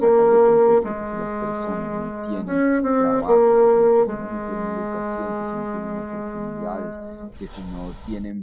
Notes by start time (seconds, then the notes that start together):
0.00 A#3
0.84 G#3
2.45 C#4
2.82 C4
3.26 A#3
4.06 G#3